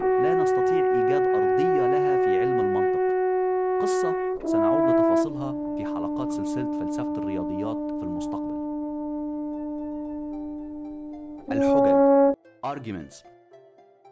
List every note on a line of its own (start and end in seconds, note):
0.00 4.39 F#4
4.43 5.27 E4
5.27 11.45 D4
11.47 12.34 C#4